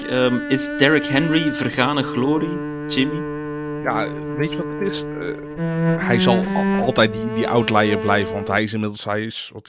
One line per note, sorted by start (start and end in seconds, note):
0.00 1.71 D4
1.73 5.57 D3
5.57 6.00 E3
6.00 6.43 F#3
6.45 6.84 G3
6.84 8.55 A3